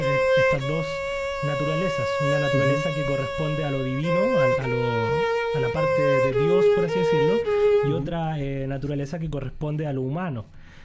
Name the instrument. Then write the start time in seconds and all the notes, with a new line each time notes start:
violin
0.00 C5
0.60 C#5
4.03 C5
4.63 A#4
5.75 C5
6.32 G#4
6.88 A#4
7.44 G#4